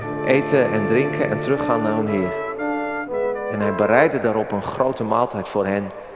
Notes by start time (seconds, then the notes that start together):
0.00 D3 A3 F4 D5
1.54 D4 A4
2.05 C#4 E4 E5
2.57 D4 F5
3.06 G#3 B3 B4
3.12 E5
3.34 D5
3.60 A3 E4 A4 C5